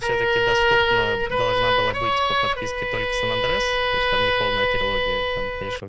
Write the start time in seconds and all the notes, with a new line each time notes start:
0.01 A#4
1.29 B4
1.93 C#5
2.56 B4